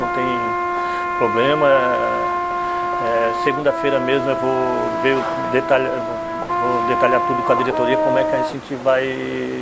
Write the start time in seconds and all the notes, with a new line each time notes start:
0.00 F4
3.65 E4
6.48 F4
7.71 D#4